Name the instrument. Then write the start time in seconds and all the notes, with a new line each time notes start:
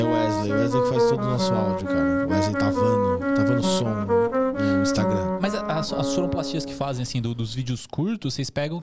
bassoon
0.00 D#4
0.48 C#4
0.70 B3
0.94 A#3
1.16 G#3
1.37 F#3
1.83 C#4
2.28 D#4
2.52 C#4
2.73 B3
3.18 C#4
3.61 F#3
3.83 G#3
4.07 A#3
4.31 C4
4.53 C#4
4.97 F#3
5.41 G#3
5.87 C#3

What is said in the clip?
É o Wesley, o Wesley que faz todo o nosso áudio, cara. O Wesley Tavano, Tavano Som no Instagram. Mas a- as, as sonoplastias que fazem, assim, do- dos vídeos curtos, vocês pegam o